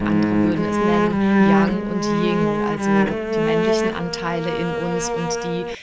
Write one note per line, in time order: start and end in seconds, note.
0.00 0.55 G#2
0.56 1.11 G#3
1.11 1.67 G3
1.69 2.78 G#3
2.78 3.06 G3
3.09 3.92 A3
3.92 5.74 A#3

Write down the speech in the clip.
Andere würden es nennen Yang und Ying, also die männlichen Anteile in uns und die